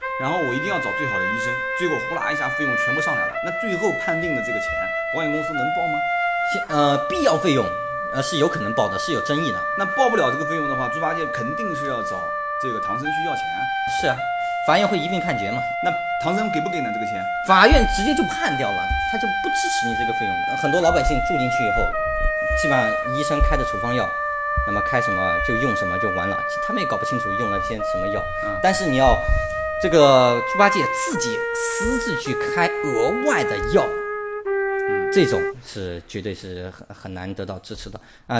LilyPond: \new Staff \with { instrumentName = "trumpet" } { \time 4/4 \tempo 4 = 54 c''2 d''4 e''4~ | e''4 f''4 d''2~ | d''2.~ d''8. g''16~ | g''8. f''2. g''16~ |
g''2~ g''8. f''4 dis''16~ | dis''8. d''2.~ d''16~ | d''4 dis''2 c''4 | ais'4 gis'2 g'4 | }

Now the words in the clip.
然后我一定要找最好的医生，结果呼啦一下费用全部上来了，那最后判定的这个钱，保险公司能报吗？现呃必要费用呃是有可能报的，是有争议的。那报不了这个费用的话，猪八戒肯定是要找这个唐僧去要钱啊。是啊，法院会一并判决嘛？那唐僧给不给呢这个钱？法院直接就判掉了，他就不支持你这个费用的。很多老百姓住进去以后，基本上医生开的处方药，那么开什么就用什么就完了，他们也搞不清楚用了些什么药。但是你要这个猪八戒自己私自去开额外的药。嗯，这种是绝对是很很难得到支持的啊！